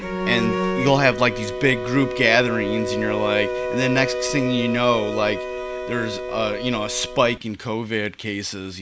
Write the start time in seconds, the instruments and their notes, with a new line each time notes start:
0.00 cello F#3, viola F#4, violin A#4 C#5
0.91 cello B3, violin B4 D#5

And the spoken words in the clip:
and you'll have like these big group gatherings and you're like and then next thing you know like there's a you know a spike in COVID cases.